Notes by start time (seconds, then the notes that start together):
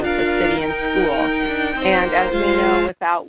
0.00 D4 F4 A#4 F5
0.59 D#4 G5
1.47 D4
1.75 C4 C5
2.03 A#3
2.30 G#3 F4 F5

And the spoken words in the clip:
with the city and school. And as we know, without